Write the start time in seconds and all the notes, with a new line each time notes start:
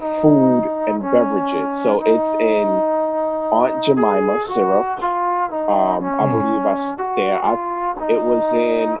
0.00 D#4
1.00 C#4
1.99 D#4
3.96 G#4
4.48 F#4
5.00 F4
5.50 D#4
6.00 C#4
6.97 F#4
7.45 F4
7.99 D#4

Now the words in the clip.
food and beverages. So it's in aunt jemima syrup. Um i Hmm. believe I there i it was in